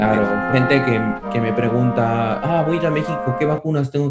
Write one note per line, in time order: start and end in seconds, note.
0.00 1.21 F3
0.00 1.21 C4
0.00 1.20 F4
0.00 1.20 G#4
1.20 2.41 G3
1.20 2.42 A#3
1.20 3.58 D#4
1.20 2.41 A#4
2.41 3.58 G#3
2.41 3.02 G#3
2.41 3.58 C5
3.02 3.58 A#3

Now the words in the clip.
Claro, gente que, que, me pregunta, ah, voy a ir a México, ¿qué vacunas tengo